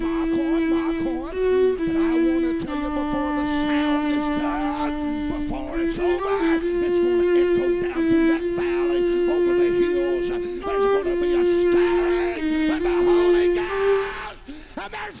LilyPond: \new Staff \with { instrumentName = "viola" } { \time 4/4 \tempo 4 = 136 e'2. fis'4 | e'2 d'2~ | d'1~ | d'4 e'8 f'8 g'8 e'8 f'4~ |
f'2 e'4 f'4~ | f'1 | g'4 f'2. | dis'4 f'2 g'4 | }